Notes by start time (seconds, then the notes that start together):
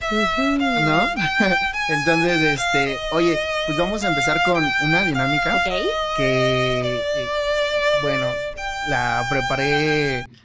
0.01 E5
0.59 F5
1.16 G5
1.73 G#5
2.28 G5
2.57 F5
2.86 D#5
4.01 F5
4.54 G5
5.14 F5
5.70 D#5
6.82 D5
8.57 G5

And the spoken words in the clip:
¿No? Entonces, este, oye, pues vamos a empezar con una dinámica. Ok. Que, eh, bueno, la preparé